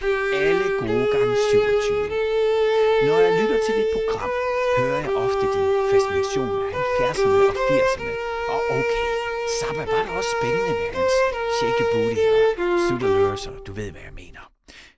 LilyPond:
\new Staff \with { instrumentName = "violin" } { \time 4/4 \tempo 4 = 143 g'2 gis'2~ | gis'4 a'2.~ | a'2 b'2 | g'1 |
b'4 g'4 c''4 ais'4~ | ais'2.~ ais'8 a'8 | ais'2 c''4 ais'4~ | ais'4 a'4 f'4 g'4 | }